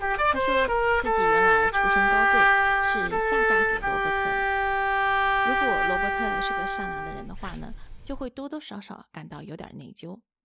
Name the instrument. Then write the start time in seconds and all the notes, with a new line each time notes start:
oboe
0.00 G4
0.18 D5
0.34 C5
0.68 A#4
1.04 A4
1.72 G4
3.10 A4
3.82 G4